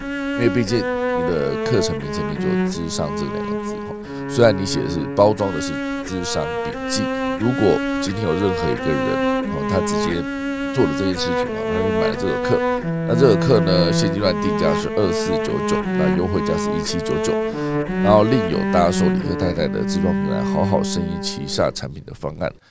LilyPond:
\new Staff \with { instrumentName = "cello" } { \time 4/4 \tempo 4 = 89 cis'4 b4 a4 gis8 fis8 | gis2 cis2 | cis'4 ais4 c'4 cis'4 | ais4 c'4 gis4 cis'4~ |
cis'8 b8 a4 b4 e4~ | e4 gis4 a4 gis8 fis8 | gis4 a4 d8 fis8 a8 g8 | fis8 d8 g2. | }